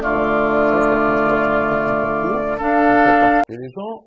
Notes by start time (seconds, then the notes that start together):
0.00 D3 A3 F4 D5
2.57 D4 A4 F5